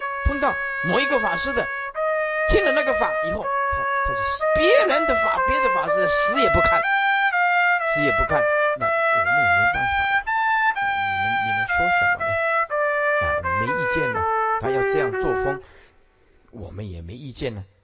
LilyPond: \new Staff \with { instrumentName = "trumpet" } { \time 4/4 \tempo 4 = 123 cis''1 | dis''2. cis''4~ | cis''4 dis''4 e''4 c''4 | d''4 e''4 g''4 f''4 |
e''4 d''4 e''4 f''4 | g''4 a''4 g''2 | f''4 e''4 d''4. c''8 | b'4 a'4 g'4 fis'4 | }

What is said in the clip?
碰到某一个法师的，听了那个法以后，他他就是别人的法，别的法师死也不看，死也不看，那我们也没办法了啊！你能你能说什么呢？啊，我们没意见呢。他要这样作风，我们也没意见呢